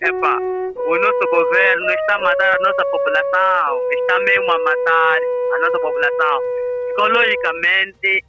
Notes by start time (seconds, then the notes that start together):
0.01 F#4
0.75 B4
1.81 D#5
2.18 C#5
3.67 B4